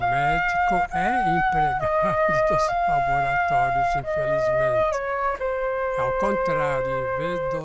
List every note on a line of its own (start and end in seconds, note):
0.00 0.88 F5
0.90 1.80 F#5
1.80 2.68 D#5
2.68 4.02 F5
4.03 4.92 D#5
4.92 5.36 C#5
5.39 7.61 C5